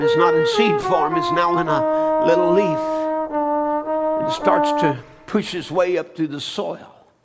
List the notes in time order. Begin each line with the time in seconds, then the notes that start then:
0.00 A#4
0.53 G#4
0.83 F#4
1.10 F4
1.65 D#4
3.30 D4
3.85 D#4
4.41 D4